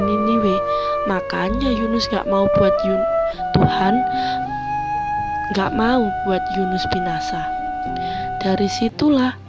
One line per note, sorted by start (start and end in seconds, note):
0.00 1.11 D5
1.13 2.24 C#5
2.24 2.76 D5
2.76 3.32 E5
3.35 4.45 F#5
4.45 5.56 G#5
5.57 8.89 F#5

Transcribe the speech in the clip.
Niniwe. Makanya Yunus gak mau buat Yun Tuhan gak mau buat Yunus binasa. Dari situlah